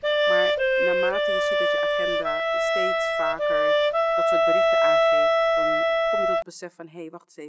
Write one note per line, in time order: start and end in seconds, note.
0.03 0.57 D5
0.57 1.11 C5
1.11 2.23 D5
2.23 3.35 E5
3.38 3.92 D5
3.92 6.42 E5